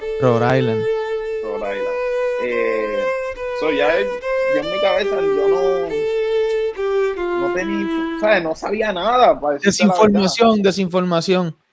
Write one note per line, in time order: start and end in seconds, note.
0.00 1.63 A4
1.63 2.48 B4
2.50 3.35 C5
3.36 4.20 B4
4.21 4.62 C5
4.62 5.02 D5
5.02 5.87 G4
5.89 6.74 A4
6.76 7.16 G4
7.16 7.59 F4
7.59 8.44 E4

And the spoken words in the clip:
Rhode Island. Rhode Island. Eh, so ya el- yo en mi cabeza yo no no tenía, ¿sabes? No sabía nada. para Desinformación, desinformación.